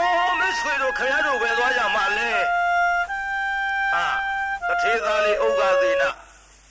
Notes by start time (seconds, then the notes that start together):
0.00 A#5
0.79 G#5
2.30 F5
3.07 G5
4.59 F5
4.99 D#5
5.36 C#5